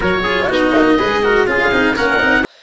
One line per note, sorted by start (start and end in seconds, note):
0.00 0.50 F#3
0.00 0.25 F#4
0.00 0.22 A#4
0.00 0.50 C#5
0.22 0.49 F4
0.22 0.47 G#4
0.47 0.74 B3
0.47 0.98 D#4
0.47 0.96 F#4
0.47 1.47 D#5
0.75 1.00 A#3
0.98 1.46 G#3
0.98 1.23 G#4
0.98 1.23 B4
1.23 1.47 F#4
1.23 1.48 A#4
1.46 1.71 C#4
1.46 1.71 F4
1.46 1.95 G#4
1.46 1.96 F5
1.71 1.96 C4
1.71 1.96 D#4
1.95 2.22 A#3
1.95 2.19 C#4
1.95 2.45 A#4
1.95 2.45 F#5
2.19 2.45 C4
2.19 2.44 D#4